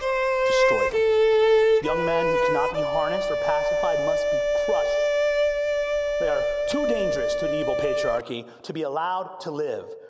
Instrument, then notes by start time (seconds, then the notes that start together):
violin
0.00 C5
0.92 A4
1.83 B4
2.74 D5